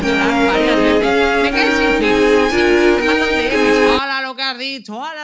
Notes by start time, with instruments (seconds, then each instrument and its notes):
0.00 cello A#3, viola C#4, violin A#4 G5
0.29 violin F5
0.51 cello C4, viola D#4, violin D#5
0.75 violin G#4
1.00 viola C#4, cello C#4, violin F5
1.51 viola D#4, violin A#4 G5
2.01 cello C4, violin G#4 G#5
2.51 cello D4, viola F4, violin A#4
2.99 cello D#4, viola D#4, violin G5
3.49 cello C4, violin G#4 G#5